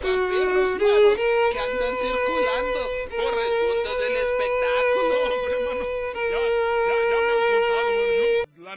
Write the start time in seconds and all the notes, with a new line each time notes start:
0.02 F#4
0.78 G#4
1.16 A#4
1.53 B4
3.10 A#4
3.87 B4
6.14 A#4